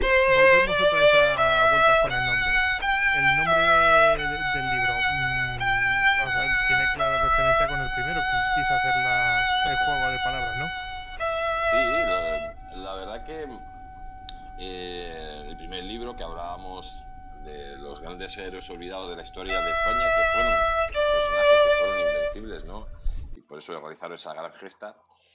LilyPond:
\new Staff \with { instrumentName = "violin" } { \time 4/4 \tempo 4 = 86 c''4 d''4 e''4 fis''4 | g''4 e''4 fis''2 | g''4 fis''4 e''4 fis''4~ | fis''1 |
e''2 fis''2~ | fis''1~ | fis''1 | e''2 d''2 | }